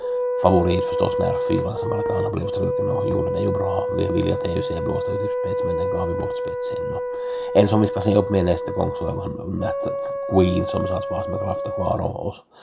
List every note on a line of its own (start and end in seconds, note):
0.00 1.75 B4
1.75 2.35 A#4
2.40 9.57 B4
9.57 11.97 C#5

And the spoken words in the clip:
favorit förstås när fyran Samaritana blev struken och gjorde det ju bra. Vi vill att EUC blåste ut i spets men den gav ju bort spetsen. Och en som vi ska se upp med nästa gång så är Nat Queen som satt fast med kraften kvar och, och